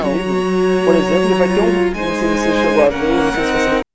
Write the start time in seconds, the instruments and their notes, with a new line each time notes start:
0.00 cello F#3, viola F#4, violin C#5 A#5
1.47 viola F4
1.93 cello G#3, viola D#4, violin C5 G#5
2.86 cello A#3, viola C#4, violin A#4 F#5
3.36 cello C4, viola D#4